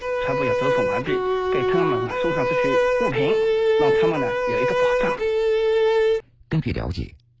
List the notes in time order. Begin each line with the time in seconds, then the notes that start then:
0.00 B4
1.07 F#4
2.09 B4
3.13 A4
4.13 B4
5.19 A4